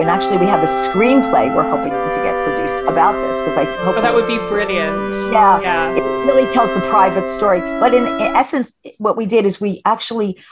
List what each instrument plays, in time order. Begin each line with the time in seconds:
0.00 bassoon C4, clarinet G4, oboe E5, flute G5
0.92 bassoon A3, clarinet C4, flute F5
1.86 bassoon B3, clarinet G4, oboe D5
2.80 bassoon C4, oboe C5, flute E5
3.75 bassoon F3, clarinet A4, flute D5
4.67 bassoon G3, clarinet G4, oboe B4
5.63 bassoon C3, oboe C5, flute E5
6.55 bassoon C4
7.50 bassoon C#4, clarinet E4, oboe E5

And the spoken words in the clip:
And actually, we have a screenplay we're hoping to get produced about this because I hope oh, that would be brilliant. Yeah, yeah, it really tells the private story. But in essence, what we did is we actually